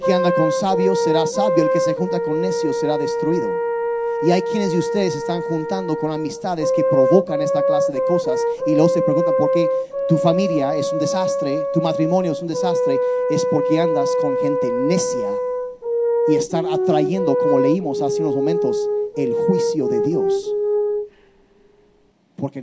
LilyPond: \new Staff \with { instrumentName = "horn" } { \time 4/4 \tempo 4 = 91 c''4 ais'4 c''4 ais'4~ | ais'1~ | ais'2 c''4 cis''4 | c''8 ais'8 c''2 cis''4~ |
cis''2. b'4~ | b'1 | ais'4 fis'4 b'4 gis'4~ | gis'4 ais'4 gis'8 g'8 gis'4 | }